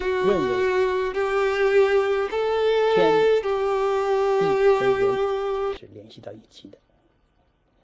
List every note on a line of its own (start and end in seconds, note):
0.00 1.13 F#4
1.13 2.29 G4
2.31 3.42 A4
3.42 5.73 G4